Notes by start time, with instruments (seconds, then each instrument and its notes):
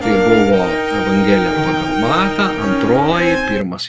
0.00 double bass A#3, viola D4, clarinet A#4, violin F5
0.51 double bass D#4, viola D#4, violin G5
1.56 double bass D#3
2.06 double bass D#4
2.59 double bass C#4
3.11 double bass C4, clarinet C5, violin G#5